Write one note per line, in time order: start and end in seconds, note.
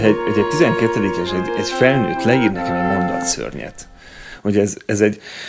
0.00 1.25 A#3
0.00 2.08 F4
0.00 1.24 C#5
0.00 1.26 A#5
1.24 1.45 G#3
1.24 2.28 C5
1.24 1.68 G#5
1.45 1.66 A#3
1.70 2.11 C4
1.70 2.52 G5
2.11 2.53 C3
2.11 2.51 E4
2.29 2.50 A#4
2.51 3.36 F3
2.51 3.35 C4
2.51 3.37 A4
2.51 3.36 F5